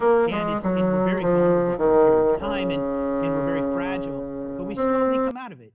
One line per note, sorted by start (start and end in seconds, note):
0.00 0.28 A#3
0.31 0.60 G#3
0.63 1.21 F#3
1.21 1.77 F3
1.77 2.37 D#3
2.39 4.75 C#3
4.75 5.31 C4